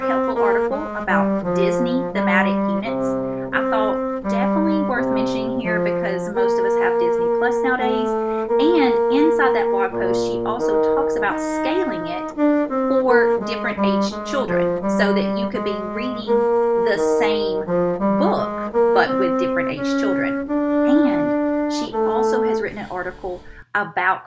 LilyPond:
\new Staff \with { instrumentName = "bassoon" } { \time 4/4 \tempo 4 = 85 c'8 ais8 gis8 g8 f4 g4 | c4 c'4 g4 c4 | f4 ais2 a4 | ais2 ais,4 dis4 |
dis'4. d'8 c'8 ais8 gis8 g8 | gis8 f8 g4 gis4 ais4 | dis4 f8 g8 gis8 ais8 c'4 | cis'4 d'2 a4 | }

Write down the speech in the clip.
helpful article about Disney thematic units. I thought definitely worth mentioning here because most of us have Disney Plus nowadays. And inside that blog post, she also talks about scaling it for different age children so that you could be reading the same book but with different age children. And she also has written an article about